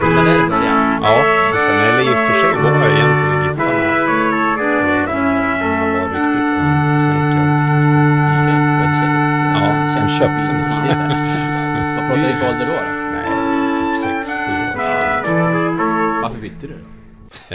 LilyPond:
<<
  \new Staff \with { instrumentName = "trumpet" } { \time 4/4 \tempo 4 = 118 b'4 a'4 e''4 fis''4 | e''4 d''2 e''4 | cis''4 d''4 e''2 | fis''1~ |
fis''1~ | fis''1~ | fis''2 a''4. g''8 | fis''4 e''4 d''4 cis''4 | }
  \new Staff \with { instrumentName = "trumpet" } { \time 4/4 gis'4 e'4 cis''4 d''4 | cis''4 a'2 b'4~ | b'8 a'8 gis'8 fis'8 e'4 a'4~ | a'1~ |
a'1~ | a'1~ | a'1~ | a'4 b'4 a'8 gis'8 a'4 | }
  \new Staff \with { instrumentName = "clarinet" } { \time 4/4 e'4 cis'4 a'2~ | a'8 g'8 fis'2 e'4~ | e'4 d'4 cis'2 | d'1~ |
d'1~ | d'1~ | d'2 e'2 | d'4 b4 e'2 | }
  \new Staff \with { instrumentName = "double bass" } { \time 4/4 e4 a2 d'4 | a4 d2 gis4 | a4 b4 cis'4 a4 | d'4 d2.~ |
d1~ | d1~ | d4 d'4 cis'2 | d'4 gis4 e4 a4 | }
>>